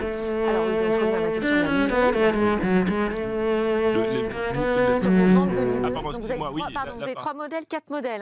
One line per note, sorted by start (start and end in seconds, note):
0.00 1.42 A3
1.42 1.65 D4
1.65 1.89 C#4
1.89 2.13 B3
2.13 2.33 A3
2.33 2.57 G#3
2.63 2.87 F#3
2.88 3.10 G#3
3.10 4.30 A3
4.31 4.55 A#3
4.55 5.01 B3
5.01 5.47 F#3
5.47 5.95 B2